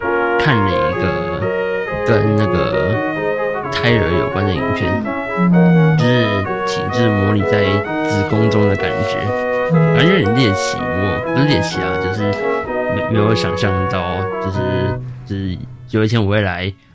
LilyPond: <<
  \new Staff \with { instrumentName = "trumpet" } { \time 4/4 \tempo 4 = 128 ais'4 cis''2 dis''4~ | dis''4 cis''8. dis''2 cis''16~ | cis''4.~ cis''16 dis''4 e''4 fis''16~ | fis''8. dis''4 cis''4 dis''4 e''16~ |
e''8. fis''4 e''2 dis''16~ | dis''8. e''4 fis''4~ fis''16 dis''4 | gis''4 fis''4 e''4 dis''4 | cis''2. b'4 | }
  \new Staff \with { instrumentName = "horn" } { \time 4/4 f'4 ais'8 c''8 cis''2 | c''8. cis''2 c''4 gis'16~ | gis'4~ gis'16 a'8 gis'8 fis'8 e'8 gis'8 cis''16~ | cis''16 ais'8 b'4 ais'4 b'8 ais'8 b'16~ |
b'8. ais'4 b'4 cis''4 b'16~ | b'2 cis''4 b'4~ | b'4 ais'4 gis'4 fis'8 b'8~ | b'2 ais'4 fis'4 | }
  \new Staff \with { instrumentName = "trombone" } { \time 4/4 cis'4 f'4 gis'4 ais'4 | gis'4.~ gis'16 ais'8 fis'8 dis'8 gis'16 fis'16 e'16~ | e'16 dis'8 e'8 fis'8 e'8 dis'8 cis'8 e'8 dis'16~ | dis'16 cis'8 dis'8 e'8 fis'2 b16~ |
b16 cis'8 dis'4 cis'8 b8 fis'4~ fis'16~ | fis'8. gis'4 fis'2~ fis'16 | e'8 dis'8 cis'4 b8 cis'8 dis'4 | gis'4 fis'4. e'8 dis'4 | }
  \new Staff \with { instrumentName = "tuba" } { \time 4/4 ais2 f4 fis4 | gis8. cis8 f8 fis8 dis8 gis4 cis16~ | cis8. cis'4 c'4 cis'4 ais16~ | ais8. b4 fis4 b4 gis16~ |
gis8. dis4 gis4 ais4 b16~ | b8. ais16 gis8. ais4~ ais16 b4 | e4 fis4 gis8 ais8 b4 | f4 fis2 b,4 | }
>>